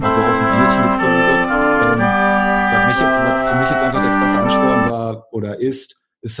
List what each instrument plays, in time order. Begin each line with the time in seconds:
0.00 bassoon A3, clarinet C4, oboe E4, flute C5
0.49 bassoon G3
0.98 bassoon F3, oboe A4, flute D5
1.47 bassoon D3, oboe F4
1.97 bassoon G3, clarinet B3, oboe G4
2.93 bassoon C3, clarinet C4, flute E5
3.45 oboe F#4
3.93 bassoon G3, clarinet D4, oboe G4, flute D5
4.41 clarinet C4, oboe A4